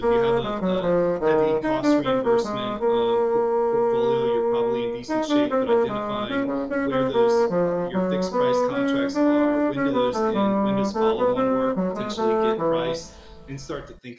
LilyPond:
\new Staff \with { instrumentName = "bassoon" } { \time 4/4 \tempo 4 = 148 ais4 gis8 fis8 f4 dis4 | dis'8 d'8 c'8 ais8 gis4 ais4~ | ais1~ | ais8 dis'8 d'8 c'8 ais8 gis4 cis'8 |
cis8 cis'8 c'8 ais4 f4 fis8~ | fis8 b4 cis'4 d'4. | cis'8 b8 a8 g4. a8 b8 | c'4 fis8 gis8 a4 e4 | }